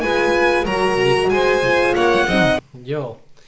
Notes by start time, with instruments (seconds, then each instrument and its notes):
0.00 double bass G#3, horn F4, violin B4 G#5
0.64 double bass F#3, horn F#4, violin A#4 A#5
1.29 double bass G#3, violin C5 G#5
1.63 horn F4
1.94 double bass A#3, violin C#5 F#5
2.27 double bass C4, horn D#4, violin D#5